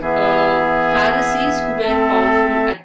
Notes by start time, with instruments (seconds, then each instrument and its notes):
0.00 bassoon E3, clarinet B3, oboe G#4, flute E5
1.83 bassoon A3, clarinet C4, oboe A4